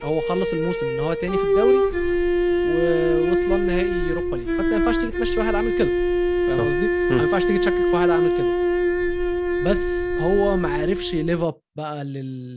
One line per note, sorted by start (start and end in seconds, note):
0.01 1.27 A#4
1.27 1.91 G4
1.91 4.45 F4
4.45 5.09 E4
5.12 11.45 F4